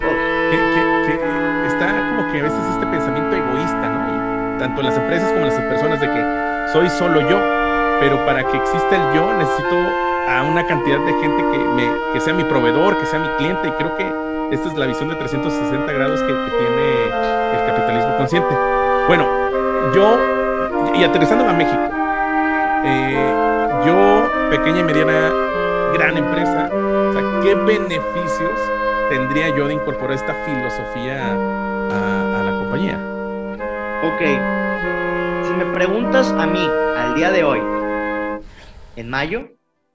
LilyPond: <<
  \new Staff \with { instrumentName = "flute" } { \time 4/4 \tempo 4 = 50 b'8 a'8 b'4 a'2 | e''4 f''2 g''4 | a''4 ais''4 g''2~ | g''2~ g''16 f''4 g''8.~ |
g''16 dis''4 f''4 g''4 f''8.~ | f''16 dis''4 d''8 dis''16 f''16 d''4 c''8.~ | c''2 ais'2 | c''4 cis''4 dis''4 c''4 | }
  \new Staff \with { instrumentName = "oboe" } { \time 4/4 a'4 gis'4 e'2 | a'2 d''4 c''4~ | c''4 ais'2.~ | ais'16 dis''2. d''8.~ |
d''16 c''4 ais'8 gis'8 g'4 c''8 d''16~ | d''8. c''4 b'16 a'16 b'4 c''8.~ | c''4 gis'4 ais'2 | gis'2 ais'4. gis'8 | }
  \new Staff \with { instrumentName = "clarinet" } { \time 4/4 e'4 d'4 cis'2~ | cis'4 d'4 ais'4 g'4 | f'2 dis'2~ | dis'16 ais'4 c''2 g'8.~ |
g'4~ g'16 f'4 dis'4. d'16~ | d'16 dis'8 g'8 gis'8 d'8 g'8 f'8 dis'8.~ | dis'1~ | dis'4 f'4 dis'2 | }
  \new Staff \with { instrumentName = "bassoon" } { \time 4/4 e2 a,2 | a4 d'2 e'4 | f'4 d'4 dis'2~ | dis'8. d'8 c'8 ais8 a4 b8.~ |
b16 c'4 d'4 dis'4 a8 b16~ | b16 c'4 f4 g4 gis8.~ | gis2 g2 | gis8 g8 f4 g8 dis8 gis4 | }
>>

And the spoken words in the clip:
todos. Que, que, que está como que a veces este pensamiento egoísta, ¿no? Y tanto en las empresas como en las personas de que soy solo yo, pero para que exista el yo necesito a una cantidad de gente que, me, que sea mi proveedor, que sea mi cliente, y creo que esta es la visión de 360 grados que, tiene el capitalismo consciente. Bueno, yo, y aterrizando a México, eh, yo, pequeña y mediana, gran empresa, ¿qué beneficios tendría yo de incorporar esta filosofía a, a la compañía? Ok, si me preguntas a mí, al día de hoy, en mayo,